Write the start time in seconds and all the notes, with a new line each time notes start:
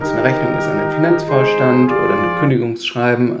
0.00 D#3 D#4 G4 A#4
1.26 G#3 G#4 C5
1.86 G3 F4 D5
2.19 F3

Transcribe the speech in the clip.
es eine Rechnung ist an den Finanzvorstand oder ein Kündigungsschreiben